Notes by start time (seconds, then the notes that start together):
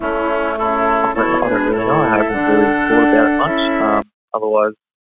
0.00 A3 C#4 E4
0.57 C#3 E4 A4
1.14 B2 E4 A4 C#5
1.41 D4 G#4 B4
1.72 A2 E4 A4 C#5
2.02 A4
2.16 E5
2.29 D3 D4 F#5
2.88 D4
3.44 C#4 E4 E5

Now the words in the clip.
I don't, I don't really know. I haven't really thought about it much. Um, otherwise,